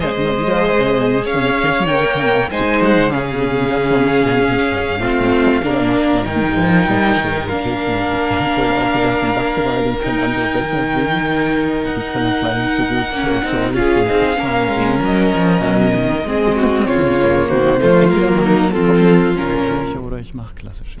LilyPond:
<<
  \new Staff \with { instrumentName = "violin" } { \time 4/4 \tempo 4 = 96 dis''2 f''4 g''4 | gis''8 fis''8 f''2.~ | f''2 g''2 | f''1 |
g''2. fis''4~ | fis''2 f''2 | dis''2. cis''4 | c''4 ais'4 a'4 ais'4 | }
  \new Staff \with { instrumentName = "violin" } { \time 4/4 c''2 cis''2 | c''4 gis'2. | f'4 ais'2.~ | ais'1~ |
ais'1~ | ais'2 gis'4 ais'4~ | ais'2 gis'8 fis'8 f'4 | fis'8 f'4 dis'8 f'2 | }
  \new Staff \with { instrumentName = "viola" } { \time 4/4 gis'2. ais'4 | dis'4 cis'2. | c'4 d'4 dis'2 | d'1 |
dis'1~ | dis'4 cis'8 dis'8 f'8 dis'8 cis'4~ | cis'2 c'4. ais8~ | ais8 a8 ais4 c'4 cis'4 | }
  \new Staff \with { instrumentName = "cello" } { \time 4/4 gis2 cis'4 ais4 | gis4 cis2 cis'4 | a4 ais4 dis8 f8 g8 dis8 | ais1 |
dis'4 dis2 dis'4~ | dis'4 ais8 c'8 cis'8 c'8 ais8 gis8 | fis8 f8 fis8 dis8 gis4 cis4 | dis8 f8 fis4 f4 ais,4 | }
>>